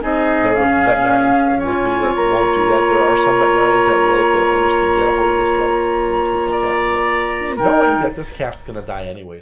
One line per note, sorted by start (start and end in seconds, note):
0.00 0.56 C4
0.00 0.53 D#4
0.00 1.59 G#4
0.00 0.54 D#5
0.54 1.62 C#4
0.54 2.01 C#4
0.54 1.60 F5
1.59 7.58 F4
1.59 6.50 C#5
1.59 2.14 G#5
2.01 2.14 C4
2.15 7.58 A#3
2.15 7.58 A#5
6.51 7.56 D5
7.56 8.11 D#3
7.56 8.12 D#4
7.56 8.09 A#4
7.56 8.11 G5